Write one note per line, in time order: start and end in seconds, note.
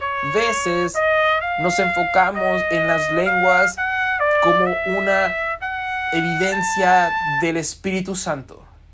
0.00 0.92 C#5
0.94 1.40 D#5
1.40 2.33 F5
2.34 3.25 D#5
3.25 3.71 F5
3.76 4.19 F#5
4.19 4.65 D5
4.65 5.58 E5
5.60 6.51 F#5
6.51 7.44 A5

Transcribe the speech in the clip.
veces nos enfocamos en las lenguas como una evidencia del Espíritu Santo.